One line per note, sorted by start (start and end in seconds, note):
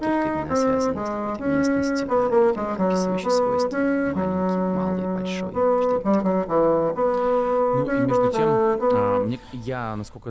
0.00 0.46 D#4
0.48 0.94 C4
0.94 1.38 G#3
1.38 2.07 C#4
2.08 2.30 B3
2.30 2.53 A#3
2.55 2.77 G#3
2.77 3.22 F#3
3.22 3.69 B3
3.71 4.14 C#4
4.14 5.53 F#3
5.53 5.99 B3
6.04 6.23 G3
6.23 6.46 F#3
6.47 6.93 E3
6.94 7.85 B3
7.85 8.07 C#4
8.07 8.30 B3
8.32 8.78 A3
8.79 9.25 B3